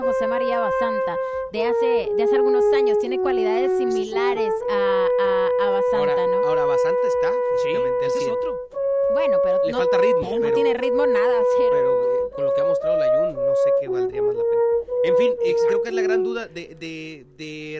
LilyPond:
\new Staff \with { instrumentName = "horn" } { \time 4/4 \tempo 4 = 117 c''2. ais'4 | gis'2 fis'2 | g'8 a'8 b'2.~ | b'1~ |
b'4 cis''2 b'4 | ais'4 b'2. | cis''4 dis''4 cis''4 fis'8 gis'8 | ais'4 b'4 ais'4 fis'4 | }